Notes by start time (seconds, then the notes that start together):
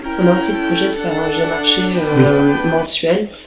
0.00 C#4 E4 A#4 G5
0.51 A4
0.96 D4 F#5
1.90 B3 B4 G5